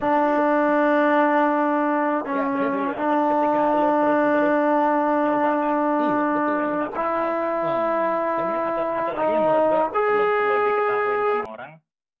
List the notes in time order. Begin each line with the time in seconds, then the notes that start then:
0.00 D4
2.25 C#4
2.97 D4
6.95 E4
9.15 D#4
9.94 G#4